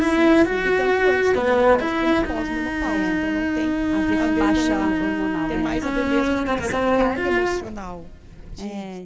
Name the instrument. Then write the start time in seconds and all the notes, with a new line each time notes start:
cello
0.00 E4
0.45 F#4
1.34 B3
1.79 E4
2.24 D#4
5.82 C#4
6.47 C4
6.58 A#3
6.71 C4
7.16 F4